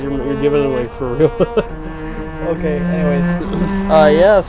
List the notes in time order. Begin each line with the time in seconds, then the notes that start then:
0.00 A3
0.84 A#3
1.69 D#3
2.56 F3
3.42 G3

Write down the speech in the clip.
You're you're giving them like for real. okay. Anyways, uh, yeah.